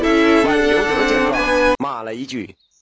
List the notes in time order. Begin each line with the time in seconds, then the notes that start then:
0.00 C#4 E4 A4 E5
0.45 D4 F#5
0.89 C4
1.32 B3 B4 G#5